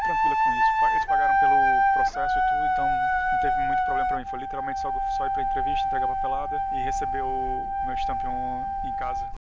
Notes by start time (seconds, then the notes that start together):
0.00 A5
1.07 G5
2.13 F#5
4.18 G5